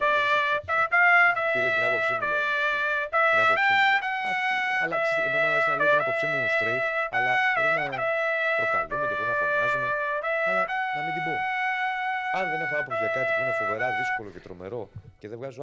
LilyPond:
\new Staff \with { instrumentName = "trumpet" } { \time 4/4 \tempo 4 = 135 d''4. e''8 f''4 e''4~ | e''4 d''2 e''4 | g''4 fis''2 e''4~ | e''4 d''8 e''2~ e''8 |
fis''4 e''8 fis''16 g''16 e''2 | d''2. e''4 | fis''1~ | fis''4 e''2 fis''4 | }